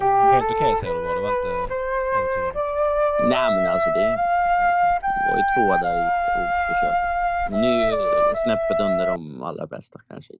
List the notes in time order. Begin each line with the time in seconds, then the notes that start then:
0.00 G4
0.39 A4
0.84 B4
1.69 C5
2.53 D5
3.33 E5
4.16 F5
5.02 G5
5.83 F5
7.51 E5
7.91 D5
8.33 E5